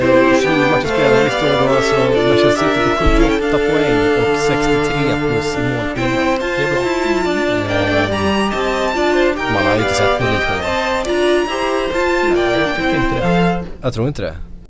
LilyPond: <<
  \new Staff \with { instrumentName = "violin" } { \time 4/4 \tempo 4 = 141 c''4 g''4 f''2 | e''4 d''4 e''4. f''16 g''16 | f''1~ | f''2 g''4 a''4~ |
a''2 g''4 ais''4 | a''2 g''4 f''4 | g''4 a''4 ais''2 | a''4 g''2 f''4 | }
  \new Staff \with { instrumentName = "violin" } { \time 4/4 g'2 c''4 d''4 | a'2 ais'4 a'4~ | a'1~ | a'2 c''2~ |
c''4 d''2. | dis''4 d''8 c''8 ais'8 c''8 d''4 | dis''2 d''4 c''4~ | c''4 d''4 c''2 | }
  \new Staff \with { instrumentName = "viola" } { \time 4/4 e'4 d'4 a'4 g'4~ | g'4 f'4 g'8 f'8 e'4 | d'1~ | d'2 e'4 f'4~ |
f'2 d'4 g'4~ | g'4 f'4 g'2~ | g'4 c''4 f'4 g'4 | f'4. e'16 d'16 e'4 a'4 | }
  \new Staff \with { instrumentName = "cello" } { \time 4/4 c'4 b4 a4 b4 | cis'4 d'2 cis'4 | d'2 d2~ | d4 d'4 c'4 f'4 |
e'4 d'4 ais8 a8 g4 | c'4 d'4 dis'4 b4 | c'8 ais8 c'4 d'4 e'4 | f'4 ais4 c'4 f4 | }
>>